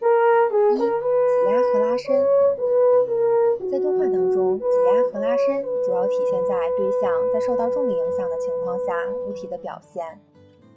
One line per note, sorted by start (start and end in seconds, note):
0.01 0.50 A#4
0.50 0.76 G#4
0.79 1.01 A#4
1.01 2.04 B4
2.04 2.55 C#5
2.58 3.07 B4
3.07 3.58 A#4
3.60 4.60 F#4
4.60 5.11 B4
5.13 5.63 C#5
5.63 9.72 B4